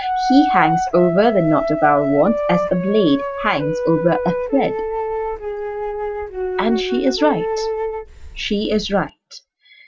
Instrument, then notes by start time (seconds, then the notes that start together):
flute
0.00 F#5
0.90 E5
2.24 D5
2.70 C#5
3.59 B4
4.48 A4
5.39 G#4
6.29 F#4
7.17 A4